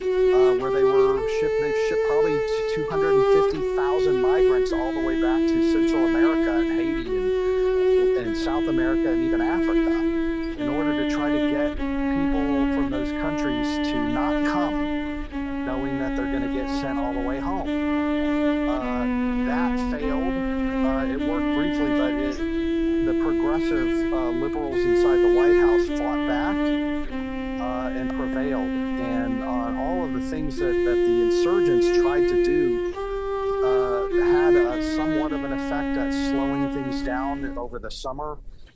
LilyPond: \new Staff \with { instrumentName = "viola" } { \time 4/4 \tempo 4 = 51 fis'8 g'8 a'4. g'8 fis'4 | e'2 fis'4 e'4~ | e'4 d'4 cis'4 d'4~ | d'4 cis'2 d'4 |
b4 c'4 d'4 e'4~ | e'4 f'4 d'4 c'4~ | c'2 f'2 | g'4 f'8 dis'8 cis'2 | }